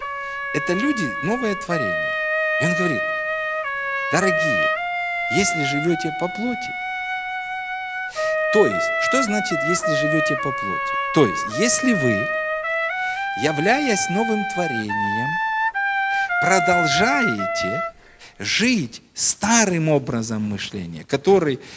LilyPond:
\new Staff \with { instrumentName = "trumpet" } { \time 4/4 \tempo 4 = 107 cis''2. dis''4~ | dis''2~ dis''8 cis''4 dis''8~ | dis''8 f''2 fis''4.~ | fis''2~ fis''8 dis''4 e''8~ |
e''8 fis''8 e''8 dis''4 cis''4.~ | cis''8 dis''2 e''8 fis''8 g''8~ | g''2~ g''8 a''4. | g''4 f''2 e''4 | }